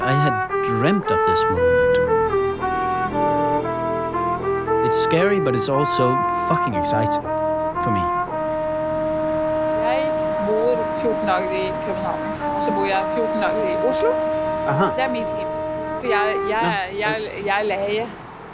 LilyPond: \new Staff \with { instrumentName = "trombone" } { \time 4/4 \tempo 4 = 116 fis'4 g'4 a'4 b'4 | a'8 g'8 fis'4 d'4 e'4 | f'8 g'8 a'4 g'4 f'4~ | f'4 d'4 dis'4 f'4 |
dis'1~ | dis'1 | d'4 dis'2.~ | dis'2. g'4 | }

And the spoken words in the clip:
I had dreamt of this moment. It's scary, but it's also fucking exciting for me. Jeg bor 14 dager i København, og så bor jeg 14 dager i Oslo. Aha. Det er mitt liv. For jeg, jeg, jeg, jeg er leie.